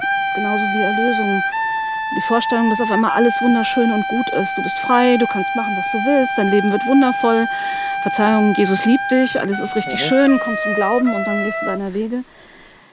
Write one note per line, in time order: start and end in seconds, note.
0.00 1.52 G5
1.52 3.03 A5
3.07 9.51 G5
9.51 10.27 F#5
10.27 11.03 D#5
11.05 11.81 E5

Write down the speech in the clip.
genauso wie Erlösung die Vorstellung, dass auf einmal alles wunderschön und gut ist. Du bist frei, du kannst machen, was du willst, dein Leben wird wundervoll. Verzeihung, Jesus liebt dich, alles ist richtig mhm. schön, komm zum Glauben und dann gehst du deiner Wege.